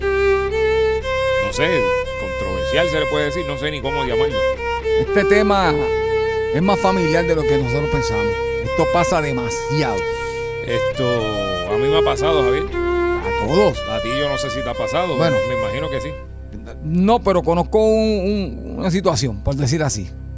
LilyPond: \new Staff \with { instrumentName = "violin" } { \time 4/4 \tempo 4 = 118 g'4 a'4 c''4 b'4 | c''2.~ c''8 ais'8 | a'8 c''8 ais'8 a'8 g'4 a'4~ | a'4 ais'4. a'8 ais'4~ |
ais'4 c''4 ais'2~ | ais'4 c''8 d''8 dis''4 gis'4 | g'4 f'4 ais'8 c''8 d''4~ | d''4 c''2. | }